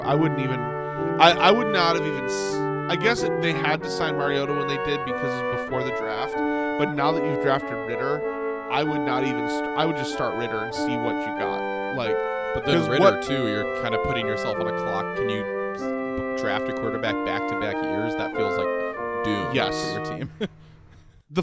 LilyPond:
<<
  \new Staff \with { instrumentName = "trumpet" } { \time 4/4 \tempo 4 = 95 a'2 d''4 b'4 | a'4 g'4 fis'4 cis''4 | d''4 e''8 fis''16 g''16 fis''4 e''4~ | e''2 fis''2 |
g''4 fis''4 g''4 fis''4 | g''4 e''4 f''8 e''8 d''4~ | d''4 e''2 f''4 | g''4 f''8 dis''8 d''4 dis''4 | }
  \new Staff \with { instrumentName = "horn" } { \time 4/4 fis'4. g'8 a'4. g'8~ | g'8 fis'4 e'16 d'16 cis'4 ais'4 | b'4 a'2 gis'4 | a'1~ |
a'2 b'4 c''4 | d''4 c''2. | b'4 c''2 ais'4~ | ais'4 c''4 ais'2 | }
  \new Staff \with { instrumentName = "trombone" } { \time 4/4 d'1~ | d'8. c'16 b8 cis'8 ais4 fis'4~ | fis'4 e'4 d'4 b4 | cis'8 b8 cis'4 d'2 |
e'4 d'2 a'4 | g'2 f'8 g'8 a'4 | g'2. f'4 | dis'4 c'4 f'4 fis'4 | }
  \new Staff \with { instrumentName = "tuba" } { \time 4/4 d4. e8 fis8 d8 g4 | d4 e4 fis2 | b4 cis'4 d'2 | cis'4 a4 d'2 |
cis'4 d'4 g4 a4 | b4 c'8 b8 a8 g8 f4 | g4 c'2 d'4 | dis'4 a4 ais4 dis4 | }
>>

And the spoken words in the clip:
I wouldn't even. I I would not have even. s- I guess it, they had to sign Mariota when they did because it's before the draft. But now that you've drafted Ridder, I would not even. St- I would just start Ridder and see what you got. Like, But then Ridder what- too, you're kind of putting yourself on a clock. Can you draft a quarterback back to back years? That feels like doom Yes. for your team. the